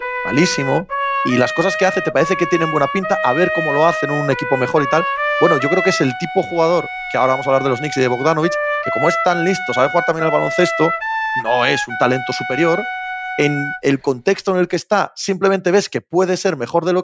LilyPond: \new Staff \with { instrumentName = "trumpet" } { \time 4/4 \tempo 4 = 139 b'2 cis''4 dis''4~ | dis''4 cis''2 dis''4~ | dis''2 b'4 cis''4 | d''4 e''4 fis''2~ |
fis''2.~ fis''8 d''8~ | d''8 e''4 fis''2 e''8~ | e''4. a''4 gis''4 fis''8~ | fis''1 | }